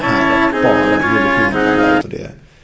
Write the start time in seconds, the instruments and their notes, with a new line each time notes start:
0.00 bassoon C#4, cello E4, trumpet C#5, clarinet A5
0.51 bassoon C4, cello D#4, trumpet G#4, clarinet G#5
1.01 bassoon C#4, cello F4, trumpet C#5
1.51 bassoon C4, cello D#4, trumpet G#4, clarinet F#5
1.76 clarinet F5